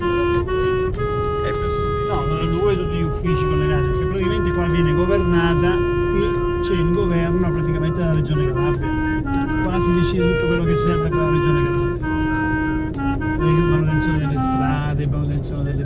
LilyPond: \new Staff \with { instrumentName = "clarinet" } { \time 4/4 \tempo 4 = 130 f'4 fis'4 gis'2~ | gis'2. fis'4~ | fis'4 f'2.~ | f'1~ |
f'2 fis'8 f'8 dis'4 | cis'8 dis'8 f'4 ais'4 gis'4 | f'2 dis'2 | cis'8 dis'8 f'4 dis'8. cis'16 c'4 | }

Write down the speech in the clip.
solo per lui? È per tutti. No, per lui e tutti gli uffici collegati, perché praticamente qua viene governata, qui c'è il governo praticamente della Regione Calabria. Qua si decide tutto quello che serve per la Regione Calabria. Manutenzione delle strade, manutenzione delle